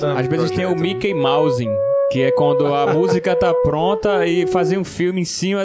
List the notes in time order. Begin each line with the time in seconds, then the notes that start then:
0.00 F#4
1.08 B4
1.62 C#5
2.15 B4
2.69 A#4
3.22 B4
3.78 A4
4.01 G#4
4.26 F#4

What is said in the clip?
cada- né? Às vezes tem o né? Mickey Mousing, que é quando a música tá pronta e fazer um filme em cima